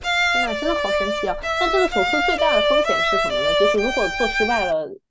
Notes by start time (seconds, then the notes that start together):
0.03 F5
0.46 D5
1.42 E5
1.91 F5
2.38 D5
2.84 E5
3.29 D5
3.77 G5